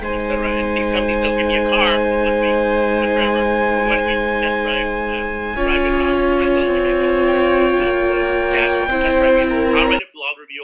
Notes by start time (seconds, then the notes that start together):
0.00 G#3 D#4 C5 G#5
5.56 C#4 F4 C#5
6.66 C4
7.26 G5
7.83 A#3
8.88 C4 E4 C5
9.49 A#4